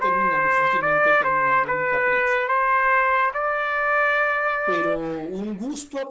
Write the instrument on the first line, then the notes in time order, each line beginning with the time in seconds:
trumpet
0.00 C5
0.81 D5
1.23 C5
1.67 B4
2.48 C5
3.33 D5